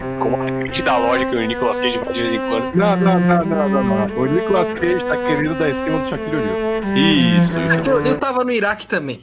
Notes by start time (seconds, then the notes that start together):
0.00 C3
0.70 C4
1.36 B3
2.05 C4
2.74 F3
3.41 G3
4.08 A3
4.78 B3
5.45 C4
6.15 A3
6.82 G3
7.15 F3
7.51 E3
7.84 D3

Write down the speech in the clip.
como atendente da loja que o Nicolas Cage vai de vez em quando. Não, não, não, não, não, não. O Nicolas Cage tá querendo dar em cima do Shaquille O'Neal. Isso, isso. Shaquille O'Neal tava no Iraque também.